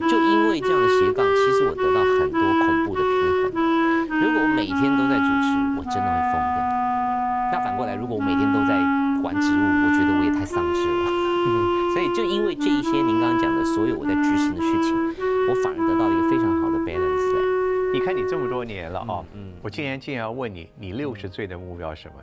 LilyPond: \new Staff \with { instrumentName = "clarinet" } { \time 4/4 \tempo 4 = 103 e'4 fis'4 g'4 fis'4 | e'4 fis'4 e'4 dis'4 | cis'2 b2~ | b2 cis'2 |
d'2 f'2~ | f'4. d'8 e'2 | d'4 e'4 fis'4 e'4~ | e'4 fis'2. | }